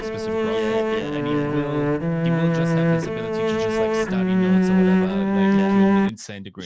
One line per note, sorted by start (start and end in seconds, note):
0.00 1.01 A3
1.01 2.00 D3
2.00 3.02 E3
3.05 4.06 A3
4.07 5.08 F#3
5.08 6.09 G3